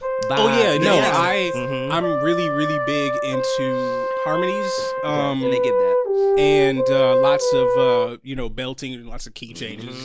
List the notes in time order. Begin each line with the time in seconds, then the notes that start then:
0.01 C5
2.00 D5
3.32 C5
5.40 B4
6.05 G4
6.76 C5
7.39 B4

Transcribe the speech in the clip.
vibe. Oh yeah, no, Yeah. I Mhm. I'm really really big into harmonies. Um, and they give that. And uh, lots of uh, you know belting and lots of key changes.